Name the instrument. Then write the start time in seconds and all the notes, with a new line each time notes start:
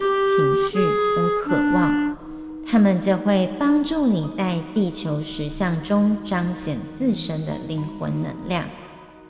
clarinet
0.00 G4
0.72 G#4
1.45 D4
2.15 D#4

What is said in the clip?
情绪跟渴望，它们就会帮助你在地球实相中彰显自身的灵魂能量。